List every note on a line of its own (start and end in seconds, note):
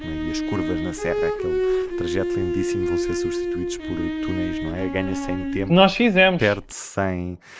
0.00 0.95 D#4
0.97 1.39 G#4
1.39 1.86 F#4
1.89 3.79 F4
3.79 4.74 D#4
4.74 5.70 C#4